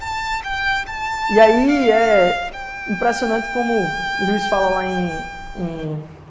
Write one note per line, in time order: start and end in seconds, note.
0.00 0.42 A5
0.43 0.85 G5
0.86 1.67 A5
1.67 2.51 F5
2.53 5.85 G5